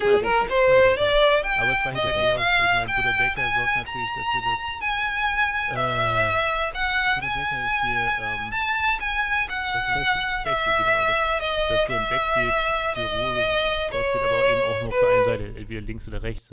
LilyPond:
\new Staff \with { instrumentName = "violin" } { \time 4/4 \tempo 4 = 125 gis'8 ais'8 c''4 d''4 g''4 | dis''4 f''4 g''4 gis''4 | ais''2 gis''2 | e''2 fis''4 gis''4~ |
gis''4.~ gis''16 a''4 gis''4 fis''16~ | fis''4.~ fis''16 e''2 dis''16~ | dis''8. e''2~ e''16 dis''4~ | dis''4 cis''2 b'4 | }